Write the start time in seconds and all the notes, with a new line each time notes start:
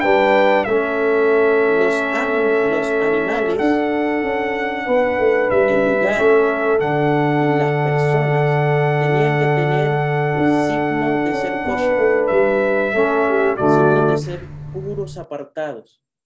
0.00 G3 D4 B4 G5
0.64 A3 C#4 A4 E5
3.58 D4 F#5
4.23 C#4
4.85 B3 B4
5.18 A3
5.50 G3 E5
6.16 A3 C#4 A4
6.79 D3 D4 F#5
10.37 D4
11.31 C#4
11.65 B3 B4
11.97 A3
12.27 G3 E5
12.93 A3 C#4 A4
13.28 G4
13.55 D3 A3 F#4 D5